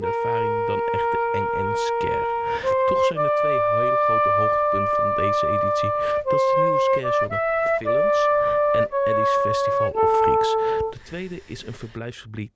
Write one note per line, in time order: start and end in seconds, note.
0.00 2.61 A#4
2.62 3.14 C5
3.14 6.24 D5
6.24 7.01 C5
7.01 7.27 D5
7.29 7.81 E5
7.84 8.88 D5
8.89 9.91 C#5
9.91 10.95 A4